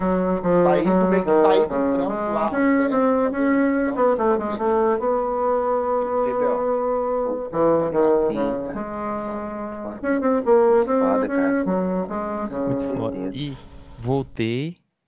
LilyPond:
\new Staff \with { instrumentName = "bassoon" } { \time 4/4 \tempo 4 = 144 fis4 f4 fis4 dis4 | cis4 gis4 cis'4 c'4 | cis'4. b8 a8 gis8 a4 | b1~ |
b2 e4 dis4 | cis4 gis2. | cis'8 c'8 ais4 c'4 cis'4 | fis4 gis4 cis2 | }